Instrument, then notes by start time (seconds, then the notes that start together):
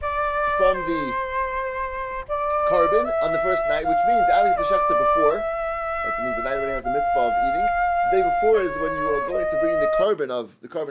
flute
0.01 D5
0.73 C5
2.28 D5
3.04 E5
3.83 F5
4.56 D5
5.30 E5
6.83 F5
8.53 C#5
9.30 D#5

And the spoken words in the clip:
from the korban on the first night, which means obviously the shechta before, right? That means the night already has the mitzvah of eating. The day before is when you are going to bring the korban of the korban